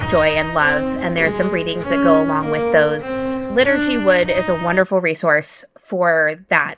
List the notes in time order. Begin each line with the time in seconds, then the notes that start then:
0.00 D#4
0.59 C4
1.24 G#3
1.83 C#4
2.41 A#3
3.01 C4
3.63 D4
4.24 D#4